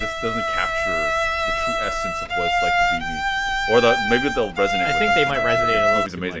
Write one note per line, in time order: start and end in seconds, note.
0.00 2.28 E5
2.29 3.00 F5
3.00 4.52 G5
4.56 5.32 F5
5.34 6.06 E5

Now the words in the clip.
This doesn't capture the true essence of what it's like to be me." Or the maybe they'll resonate. I think they might much. resonate Yeah, a this little movie's amazing.